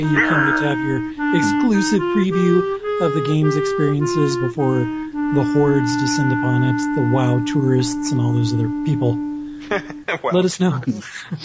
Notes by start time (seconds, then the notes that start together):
0.01 D#4
1.15 D4
1.70 D#4
1.97 F4
2.28 G4
2.79 G#4
3.40 G4
3.96 F4
4.54 D#4
5.09 D4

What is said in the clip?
You can't wait to have your exclusive preview of the game's experiences before the hordes descend upon it, the WoW tourists and all those other people. well, Let us know